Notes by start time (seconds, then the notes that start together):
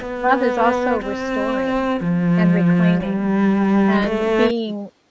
0.00 B3
1.01 C4
2.00 F3
3.02 G3
4.04 A3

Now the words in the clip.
love is also restoring and reclaiming and being